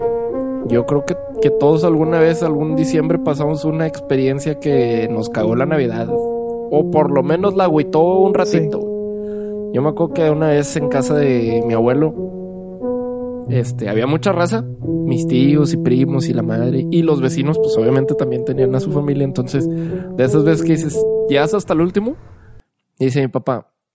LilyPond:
\new Staff \with { instrumentName = "tuba" } { \time 4/4 \tempo 4 = 89 ais8 c'8 cis'4 a4 ais4 | c'4 cis'2 ais4 | f4 ais4 f4 fis4 | gis2. cis'4 |
b4 ais4 fis4 b4 | b,2 e2~ | e2 a4. g8 | fis4 e8 fis8 gis8 e8 a4 | }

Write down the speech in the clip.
yo creo que, que todos alguna vez, algún diciembre pasamos una experiencia que nos cagó la Navidad, o por lo menos la agüitó un ratito, güey. Yo me acuerdo que una vez en casa de mi abuelo, este, había mucha raza, mis tíos y primos y la madre, y los vecinos, pues obviamente también tenían a su familia, entonces, de esas veces que dices, llegas hasta el último, y dice mi papá,